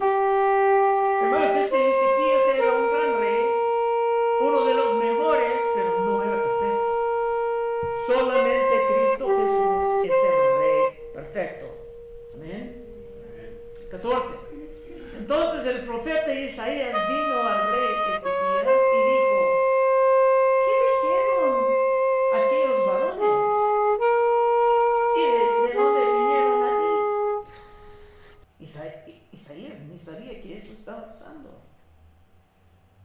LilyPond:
\new Staff \with { instrumentName = "saxophone" } { \time 4/4 \tempo 4 = 70 g'2 c''4 ais'4~ | ais'1~ | ais'4.~ ais'16 c''4 g'4 c''16~ | c''8. ais'2.~ ais'16~ |
ais'2.~ ais'8. dis''16~ | dis''4~ dis''16 cis''8 c''2~ c''16~ | c''2. gis'4 | ais'2 gis'2 | }